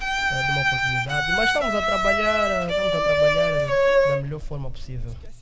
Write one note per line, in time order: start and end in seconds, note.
0.00 1.06 G5
1.09 1.60 F#5
1.60 2.66 E5
2.69 3.68 D5
3.68 4.21 C#5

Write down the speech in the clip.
eh, de uma oportunidade, mas estamos a trabalhar, eh, estamos a trabalhar eh, da melhor forma possível.